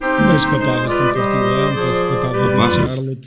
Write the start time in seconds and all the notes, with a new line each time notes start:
0.00 C4 D#4 G4 C5
0.59 G#3 C5
0.86 F4 B4 D5
1.13 G3 G4 C5 D#5
1.71 F3 G#4 D5
2.30 G3 G4 B4
2.60 F4